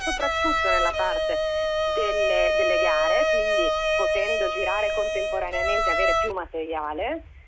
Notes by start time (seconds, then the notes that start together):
0.00 F#5
0.20 E5
0.93 D#5
5.52 E5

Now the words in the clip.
soprattutto nella parte delle, delle gare, quindi potendo girare contemporaneamente avere più materiale.